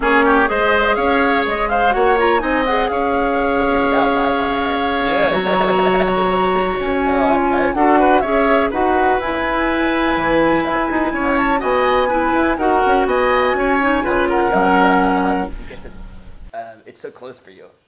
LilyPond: <<
  \new Staff \with { instrumentName = "flute" } { \time 4/4 \tempo 4 = 124 cis''4 dis''4 f''4 dis''8 f''8 | fis''8 ais''8 gis''8 fis''8 f''2~ | f''2. ais''4~ | ais''2 gis''2 |
fis''4 e''4 fis''4 gis''4~ | gis''2.~ gis''8 a''8 | gis''2 fis''4 gis''4~ | gis''4. fis''2~ fis''8 | }
  \new Staff \with { instrumentName = "oboe" } { \time 4/4 gis'8 g'8 c''4 cis''4. c''8 | cis''4 dis''4 cis''2~ | cis''1~ | cis''1 |
a'8 b'8 cis''4 b'2~ | b'2. cis''4 | dis''4 b'4 ais'4 dis''4 | cis''4 b'8 ais'2~ ais'8 | }
  \new Staff \with { instrumentName = "clarinet" } { \time 4/4 cis'4 gis'2. | fis'8 f'8 dis'8 gis'2~ gis'8~ | gis'2. fis'4~ | fis'2. f'4 |
fis'4 gis'4 fis'4 e'4~ | e'1 | fis'4 e'4 fis'2~ | fis'8 dis'8 f'4 cis'2 | }
  \new Staff \with { instrumentName = "bassoon" } { \time 4/4 ais4 gis4 cis'4 gis4 | ais4 c'4 cis'2~ | cis'2. fis4~ | fis2 cis'2 |
d'4 cis'4 dis'4 e'4~ | e'4 e4 e'8 dis'8 cis'4 | b4. e'8 dis'8 cis'8 b4 | cis'4 cis4 fis2 | }
>>